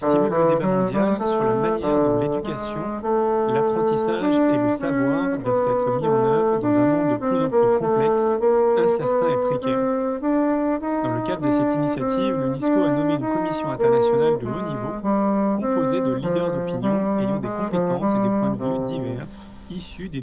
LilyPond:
\new Staff \with { instrumentName = "bassoon" } { \time 4/4 \tempo 4 = 100 d8 e8 fis8 g8 a4 d4 | gis4 a2 d'4 | cis'4 b4 a4 d'4 | c'8 ais8 a4 ais4 b4 |
c'4 d'4 dis'4 d'4 | c'4 d'4 dis'4 ais4 | gis4 g4 c'4 f4 | g4 gis8 f8 g4 c4 | }